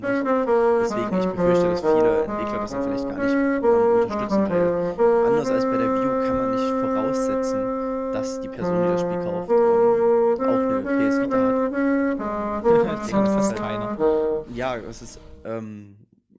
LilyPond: \new Staff \with { instrumentName = "bassoon" } { \time 4/4 \tempo 4 = 133 cis'8 c'8 ais4 gis8 fis8 f4 | dis4 gis4 cis4 cis'4 | ais4 gis8 g8 f4 ais4 | c'1~ |
c'2. f4~ | f4 ais2 c'4 | cis'4 c'4 cis'4 gis4 | ais8 gis8 g4 gis4 dis4 | }